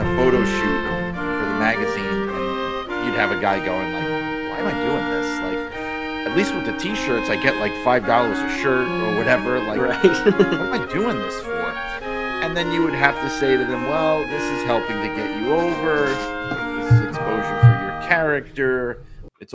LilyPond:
<<
  \new Staff \with { instrumentName = "oboe" } { \time 4/4 \tempo 4 = 105 c''2 d''2 | dis''4 f''4 g''2 | f''2 g''2 | gis''2 f''8 fis''8 gis''4~ |
gis''4 fis''4 f''4 dis''4 | f''8 g''8 gis''4 ais''8 gis''8 g''4 | gis''2 g''2 | f''2 dis''2 | }
  \new Staff \with { instrumentName = "oboe" } { \time 4/4 a'2 f'4 ais'4 | c''4 ais'2.~ | ais'1 | c''2 gis'4 cis''4~ |
cis''8 c''8 ais'4 gis'8 ais'8 c''4 | cis''4 dis''4 ais'2 | c''4 ais'2 c''4~ | c''4 ais'8 gis'8 g'2 | }
  \new Staff \with { instrumentName = "clarinet" } { \time 4/4 f'2 d'4 g'4~ | g'4 f'4 dis'2 | d'2 dis'2~ | dis'2 cis'8 dis'8 f'4 |
dis'4 cis'8 dis'8 f'8 fis'8 gis'4 | ais'4 gis'8 fis'8 f'4 dis'4~ | dis'4 f'4 dis'2~ | dis'4 d'4 ais2 | }
  \new Staff \with { instrumentName = "double bass" } { \time 4/4 f8 g8 a8 f8 ais8 a8 ais8 g8 | c'4 d'4 dis'4 dis4 | ais2 dis'4 cis'4 | c'4 gis4 cis'4. f8 |
fis8 gis8 ais8 c'8 cis'4 c'4 | ais4 c'4 d'4 dis'8 d'8 | c'4 d'4 dis'8 d'8 c'8 ais8 | gis4 ais4 dis2 | }
>>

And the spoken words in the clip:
a photo shoot for the magazine, and you'd have a guy going like, "Why am I doing this?" Like. At least with the t-shirts, I get like five dollars a shirt or whatever. Like, right. what am I doing this for? And then you would have to say to them, well, this is helping to get you over. This is exposure for your character. It's